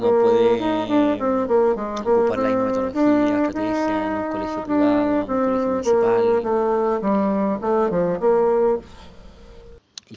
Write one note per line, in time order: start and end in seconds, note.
0.00 0.58 A#3
0.58 0.87 D#4
0.87 1.17 D4
1.19 1.47 C4
1.47 1.75 A#3
1.75 2.04 G#3
2.04 2.33 A#3
2.34 2.92 C4
2.93 3.52 D4
3.53 4.67 D#4
4.67 5.25 D4
5.27 5.84 C4
5.84 6.42 A#3
6.42 7.01 A3
7.01 7.59 G3
7.61 7.90 A3
7.90 8.19 F3
8.20 8.78 A#3